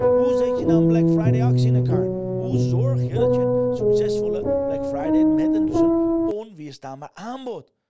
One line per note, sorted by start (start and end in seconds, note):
0.00 0.63 B3
0.64 1.24 E3
1.24 1.87 B2
1.90 2.51 F#3
2.51 3.14 B2
3.16 3.78 B3
3.78 4.42 G#3
4.44 5.04 C#4
5.04 5.67 D#4
5.73 6.31 E4